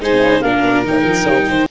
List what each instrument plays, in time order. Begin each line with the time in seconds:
0.00 tuba G#3, viola D#4, violin C5, clarinet G#5
0.40 tuba A#3, viola D4, violin A#4, clarinet F5
0.83 tuba D#3, viola D#4, clarinet G5
1.03 tuba F3
1.27 tuba G3
1.49 tuba D#3, violin C5